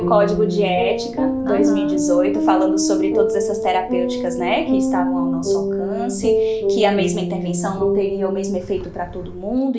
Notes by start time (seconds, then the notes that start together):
0.00 F3
0.76 A#3
1.17 C4
1.55 D4
2.34 D#4
3.11 A3
3.88 B3
4.66 C4
5.44 G3
6.22 A3
6.61 G3
6.96 F3
7.79 G3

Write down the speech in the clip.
o Código de Ética, 2018, uhum. falando sobre todas essas terapêuticas, né, que estavam ao nosso alcance, que a mesma intervenção não teria o mesmo efeito para todo mundo,